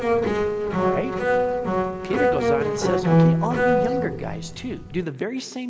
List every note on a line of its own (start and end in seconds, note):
0.00 0.24 A#3
0.25 0.72 G#3
0.73 1.18 F#3
1.18 1.65 B3
1.65 2.12 F#3
2.16 2.39 B3
2.39 2.59 A#3
2.59 2.83 G#3
2.84 3.05 F#3
3.05 3.52 E3
3.55 4.03 B3